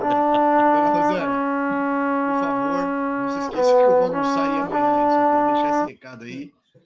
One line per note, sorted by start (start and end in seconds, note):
0.00 1.17 D4
1.17 3.52 C#4
3.53 4.11 B3
4.11 4.70 C#4
4.72 5.88 D4